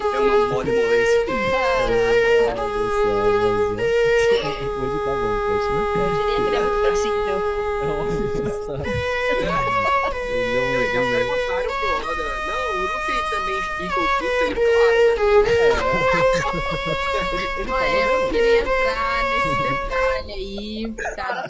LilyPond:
\new Staff \with { instrumentName = "viola" } { \time 4/4 \tempo 4 = 95 gis'4 ais'4 c''4 ais'4 | gis'2 ais'4 gis'4~ | gis'1~ | gis'2 b'4 cis''4 |
b'2~ b'8 cis''8 dis''4~ | dis''2 cis''8 b'8 ais'4 | gis'8 ais'8 c''4 cis''2 | c''4 ais'8 c''8 cis''4. c''8 | }